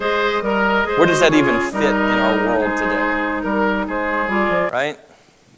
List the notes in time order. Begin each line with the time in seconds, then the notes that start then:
0.00 G#3 G#4 C5 D#5
0.42 G3 A#4
0.84 G#3 G#4 C5
1.06 F#4
1.25 C#3 F4 G#4 C#5
1.71 G3 D#4 A#4 D#5
2.59 G#3 G#4 C5
3.41 G3 A#4
3.87 G#3 G#4 C5
4.27 G3 F4 D5
4.49 F3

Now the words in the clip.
Where does that even fit in our world today? Right?